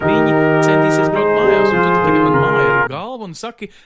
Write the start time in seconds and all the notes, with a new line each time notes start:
0.00 D#3 D#4 G4 A#4
1.11 G#3 G#4 C5
1.43 G3
1.71 F3 F4
2.03 D#3
2.32 C#3 A#4